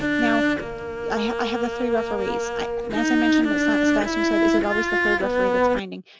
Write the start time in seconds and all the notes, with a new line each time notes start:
0.00 D4
0.60 A#3
2.93 D#4
3.44 D4
4.04 E4
4.64 F4
5.20 B3